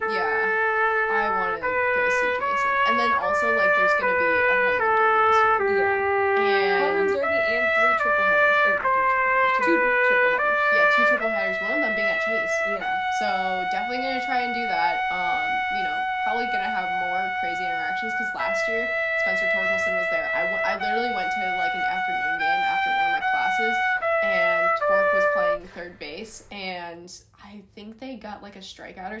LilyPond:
\new Staff \with { instrumentName = "trumpet" } { \time 4/4 \tempo 4 = 75 a'2 b'4 cis''4 | d''4 b'4 a'4 g'4~ | g'4 e''4 d''4 c''4 | b'4 d''4 e''2 |
fis''1~ | fis''2. e''4~ | e''2 fis''2 | g''4 fis''4 e''4 d''4 | }